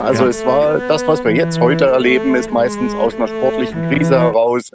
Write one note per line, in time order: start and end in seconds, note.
0.00 0.31 G#3
0.31 0.62 A3
0.64 1.25 B3
1.25 1.87 E3
1.87 2.48 A3
2.48 3.10 G#3
3.10 3.72 A3
3.73 4.34 E3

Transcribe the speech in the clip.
Also ja. es war das, was wir jetzt heute erleben, ist meistens aus einer sportlichen Krise heraus